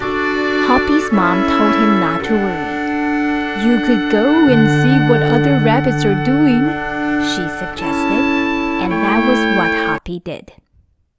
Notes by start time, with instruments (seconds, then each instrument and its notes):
0.00 double bass D4, clarinet F#4, trumpet A4, oboe D5
1.09 double bass C#4, clarinet E4, oboe E5
2.21 clarinet D4, double bass D4, oboe F#5
4.46 double bass D3
6.66 double bass D4
7.77 double bass C#4, clarinet E4, oboe A5
8.89 double bass A3, trumpet C#5, oboe G5